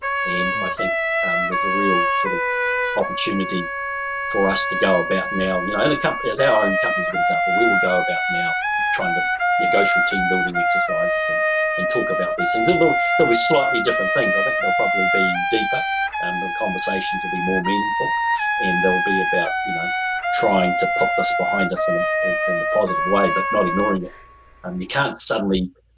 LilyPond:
\new Staff \with { instrumentName = "trumpet" } { \time 4/4 \tempo 4 = 80 cis''4 e''4 cis''4 b'4 | cis''1~ | cis''8 dis''4 f''4 fis''4 gis''8 | fis''8 f''4 fis''8 f''8 dis''4.~ |
dis''8 f''2 dis''4 f''8~ | f''8 g''4 gis''2 ais''8~ | ais''8 gis''4. fis''4 f''4~ | f''4 dis''4. cis''4. | }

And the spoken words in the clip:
and I think um, there's a real sort of opportunity for us to go about now. You know, and the company, as our own company is a good example, we will go about now trying to you know, go through team building exercises and, and talk about these things. There'll, there'll be slightly different things. I think they'll probably be deeper. Um, the conversations will be more meaningful, and they'll be about you know trying to put this behind us in a, in, in a positive way, but not ignoring it. Um, you can't suddenly